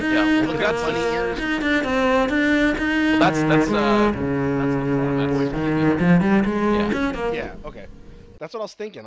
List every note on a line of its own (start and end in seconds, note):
0.00 0.44 D#4
0.44 1.37 A#3
1.38 1.61 D#4
1.61 1.84 D4
1.84 2.29 C4
2.29 2.75 D4
2.77 3.23 D#4
3.23 3.67 D#3
3.67 4.13 G#3
4.14 5.52 C#3
5.52 5.98 D#3
5.99 6.20 F3
6.20 6.43 G3
6.44 6.91 G#3
6.92 7.14 C#4
7.14 7.37 A#3